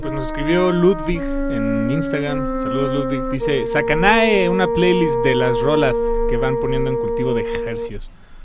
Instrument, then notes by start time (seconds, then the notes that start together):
bassoon
0.00 D#4
1.13 C#4
2.25 C4
3.39 A#3